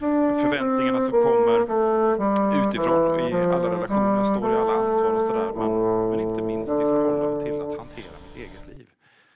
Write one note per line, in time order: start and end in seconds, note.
0.00 0.56 D4
0.58 1.11 C4
1.11 1.66 A#3
1.67 2.18 A3
2.18 2.73 G3
2.75 3.30 E3
3.30 3.85 F3
3.88 4.40 G3
4.40 5.52 A3
5.55 6.66 A2
6.66 7.77 D3